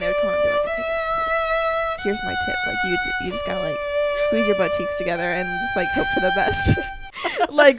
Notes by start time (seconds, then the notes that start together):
0.00 D5
0.66 E5
1.98 F#5
3.30 D5
5.15 G5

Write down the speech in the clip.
they would come out and be like, "Okay, guys, like, here's my tip. Like, you d- you just gotta like squeeze your butt cheeks together and just like hope for the best." like